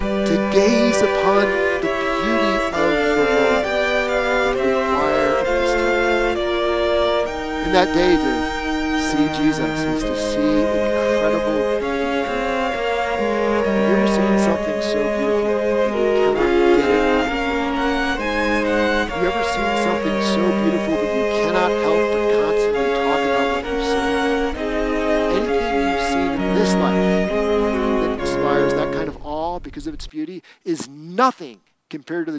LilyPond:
<<
  \new Staff \with { instrumentName = "violin" } { \time 4/4 \tempo 4 = 66 d''2 e''4 f''4 | g''8 f''8 e''4 f''4 d''4 | g''2. dis''4~ | dis''4 f''2 dis''4~ |
dis''2 f''4. fis''8 | gis''8 fis''8 f''4 dis''2~ | dis''4 f''4 fis''4 dis''4 | f''4 dis''2 cis''4 | }
  \new Staff \with { instrumentName = "violin" } { \time 4/4 b'2 cis''4 d''4~ | d''4 c''2 ais'4~ | ais'2. c''4~ | c''4 cis''2.~ |
cis''4 c''8 ais'8 gis'4 ais'4 | c''4 cis''2 c''4~ | c''4 cis''4 ais'4 gis'4~ | gis'4 ais'4 gis'8 fis'8 f'4 | }
  \new Staff \with { instrumentName = "viola" } { \time 4/4 g'2. a'4 | g'2 f'2 | dis'1 | gis'2 ais'2 |
gis'4. fis'8 f'8 dis'8 cis'4 | dis'4 ais'2 gis'4~ | gis'2 cis'4 dis'4 | cis'2 c'4 gis4 | }
  \new Staff \with { instrumentName = "cello" } { \time 4/4 g4 g'8 f'8 e'4 d'8 c'8 | b4 c'8 ais8 a4 ais4 | dis'2 dis4 gis4~ | gis4 cis'8 c'8 ais8 gis8 g4 |
gis2 cis'8 c'8 ais4 | gis4 ais8 gis8 g4 gis4~ | gis4 cis'4 ais4 c'4 | cis'4 fis4 gis4 cis4 | }
>>